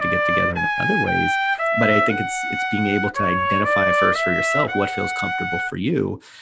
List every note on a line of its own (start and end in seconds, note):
0.00 0.52 D5
0.55 1.06 G#5
1.06 1.57 G5
1.58 2.09 E5
2.09 3.12 F#5
3.14 3.64 C#5
3.64 4.14 D5
4.14 4.66 E5
4.68 5.71 F#5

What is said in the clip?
to get together in other ways but i think it's it's being able to identify first for yourself what feels comfortable for you